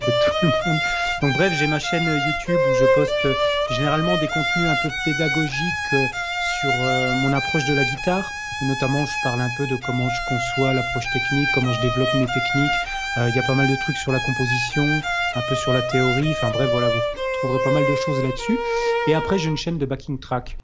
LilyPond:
\new Staff \with { instrumentName = "violin" } { \time 4/4 \tempo 4 = 98 d''8 dis''8 f''4 g''4 f''4 | c''4 d''4 dis''4 f''4 | fis''4 gis''4 f''2 | g''4 gis''2. |
f''2 g''4 dis''4 | f''4 g''2 gis''4 | g''8 f''8 dis''4 f''8 dis''8 d''4 | c''2 ais'2 | }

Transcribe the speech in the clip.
peu de tout le monde. Donc bref, j'ai ma chaîne YouTube où je poste généralement des contenus un peu pédagogiques sur mon approche de la guitare. Notamment, je parle un peu de comment je conçois l'approche technique, comment je développe mes techniques. Euh, il y a pas mal de trucs sur la composition, un peu sur la théorie. Enfin bref, voilà, vous trouverez pas mal de choses là-dessus. Et après, j'ai une chaîne de backing track